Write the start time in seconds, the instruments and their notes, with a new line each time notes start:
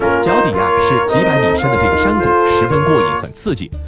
0.00 tuba A#3, trombone C#4, horn F4, trumpet A#4
0.25 trombone D#4, trumpet C5
0.53 trombone F4, horn A#4, trumpet C#5
1.07 tuba C4, trombone D#4, trumpet D#5
1.35 horn A4
1.58 tuba C#4, trombone F4, horn A#4, trumpet F5
1.91 tuba D#4
2.14 tuba F4, horn A4, trumpet C5
2.69 tuba A#3, horn A#4, trumpet C#5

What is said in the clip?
脚底呀、是几百米深的这个山谷，十分过瘾，很刺激。